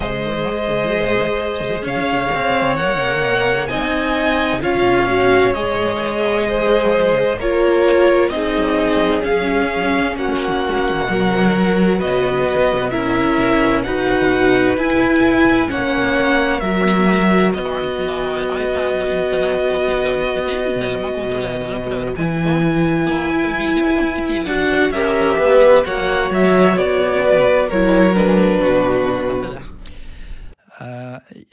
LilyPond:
<<
  \new Staff \with { instrumentName = "violin" } { \time 4/4 \tempo 4 = 65 dis''2 f''4 fis''4 | gis''4 f''4 dis''2 | cis''4 dis''4 f''4 fis''4~ | fis''4 dis''4 e''4 fis''4 |
gis''4 fis''4 e''4 dis''4~ | dis''1 | gis''2~ gis''8 fis''8 e''4 | fis''8 e''8 d''4 cis''8 b'4. | }
  \new Staff \with { instrumentName = "violin" } { \time 4/4 c''2 cis''2 | dis''4 cis''2 c''4 | ais'4 gis'2 fis'4 | ais'4 b'4 ais'4 b'4~ |
b'4 cis''4 ais'4 b'4~ | b'1~ | b'2. ais'8 b'8 | cis''4. b'8 ais'4 fis'4 | }
  \new Staff \with { instrumentName = "viola" } { \time 4/4 gis'2. ais'4 | dis'4 f'8 fis'8 gis'2 | f'4 dis'4 cis'2 | fis'2 e'4 fis'4 |
e'4 cis'4 fis'2~ | fis'1 | e'2~ e'8 fis'8 g'4 | fis'2 e'8 d'4. | }
  \new Staff \with { instrumentName = "cello" } { \time 4/4 gis2 cis'8 c'8 ais4 | c'4 cis'4 gis2 | ais4 c'4 cis'4 ais4 | fis4 b4 cis'4 dis'4 |
e'4 ais4 fis4 b4~ | b2. b,4 | e4 e'4. d'8 cis'8 b8 | ais8 fis8 b4 fis4 b,4 | }
>>